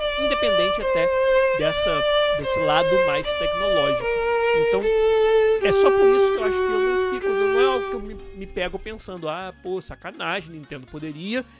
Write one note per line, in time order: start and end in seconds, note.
0.00 0.80 D5
0.80 1.60 C5
1.60 2.40 D5
2.43 3.23 C5
3.24 4.00 D5
4.00 4.80 A#4
4.82 5.60 A4
5.60 6.40 G4
6.40 7.20 F#4
7.21 8.01 G4